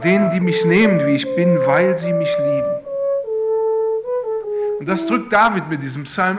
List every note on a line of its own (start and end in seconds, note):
0.00 0.40 E5
0.41 0.80 A4
0.80 1.20 D5
1.22 2.01 C5
2.01 2.82 D5
2.83 3.23 C#5
3.24 4.03 A4
4.03 4.23 B4
4.23 4.42 A4
4.42 4.82 G#4
4.86 5.26 E4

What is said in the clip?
denen, die mich nehmen, wie ich bin, weil sie mich lieben. Und das drückt David mit diesem Psalm